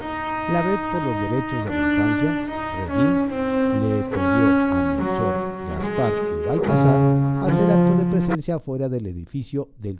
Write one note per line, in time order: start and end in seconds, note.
0.00 1.67 D#4
1.68 2.47 D4
2.47 2.88 D#4
2.88 3.29 C#4
3.29 4.12 C4
4.15 4.98 C#4
4.98 5.82 F#3
5.82 6.66 G#3
6.67 7.49 C#3
7.49 8.32 F3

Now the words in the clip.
La Red por los Derechos de la Infancia, Redim, le pidió a Melchor, Gaspar y Baltasar hacer acto de presencia fuera del edificio del